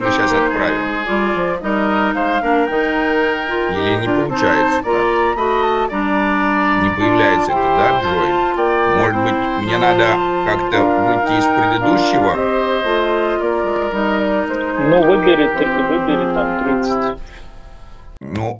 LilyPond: <<
  \new Staff \with { instrumentName = "flute" } { \time 4/4 \tempo 4 = 112 c''2 d''4 dis''4 | f''4 g''2. | a''4 ais''4 b''8 a''8 ais''4~ | ais''4 a''4 g''4 a''4 |
g''2 a''2 | f''4 g''4 f''4 dis''4~ | dis''4 d''4 dis''8 d''8 c''4 | ais'4 c''4 gis'4 g'4 | }
  \new Staff \with { instrumentName = "oboe" } { \time 4/4 g'4 gis'2 ais'4 | c''8 ais'2.~ ais'8 | c''4 d''4 dis''4 d''4~ | d''2 c''2 |
d''4 c''2. | ais'2. c''4~ | c''4 ais'2~ ais'8 gis'8 | g'2~ g'8 f'4 e'8 | }
  \new Staff \with { instrumentName = "clarinet" } { \time 4/4 dis'2 f'4 dis'4~ | dis'8 d'8 dis'4. f'8 g'8 f'8 | dis'4 f'4 fis'4 d'4~ | d'4 f'4 g'4 f'4~ |
f'4 e'4 f'2~ | f'4 dis'4 f'4 g'4 | f'2 dis'2~ | dis'4 c'2. | }
  \new Staff \with { instrumentName = "bassoon" } { \time 4/4 c'8 ais8 gis4 g8 f8 g4 | gis8 ais8 dis2 dis'8 d'8 | c'4 ais4 a4 g4~ | g4 d'4 e'4 f'4 |
ais4 c'4 f2 | d'4 dis'4 d'4 c'4 | a4 ais8 gis8 g4 gis4 | dis4 e4 f4 c4 | }
>>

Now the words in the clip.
мы сейчас отправим. Или не получается так? Не появляется это, да, join? Может быть, мне надо как-то выйти из предыдущего? Ну, выбери, выбери там 30. Ну,